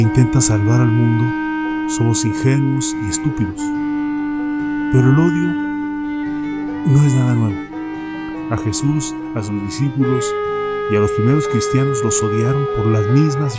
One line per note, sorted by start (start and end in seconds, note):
0.00 3.53 D#4
3.54 7.66 D4
7.66 9.99 D#4
9.99 13.52 G#4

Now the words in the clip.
intentan salvar al mundo, somos ingenuos y estúpidos. Pero el odio no es nada nuevo. A Jesús, a sus discípulos y a los primeros cristianos los odiaron por las mismas